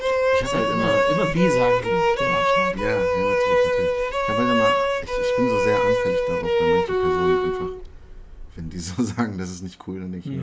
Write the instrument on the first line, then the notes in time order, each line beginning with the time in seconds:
violin
0.00 C5
0.44 C#5
1.36 B4
1.83 A#4
2.16 C#5
2.77 B4
4.11 C#5
5.07 B4
6.43 A#4
6.87 F#4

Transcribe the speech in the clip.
Ich habe halt immer, immer, wie sagen sie den Ratschlag. Ja, ja, natürlich, natürlich. Ich habe halt immer, ich, ich bin so sehr anfällig darauf bei manchen Personen einfach, wenn die so sagen, das ist nicht cool, dann denke ich Hm.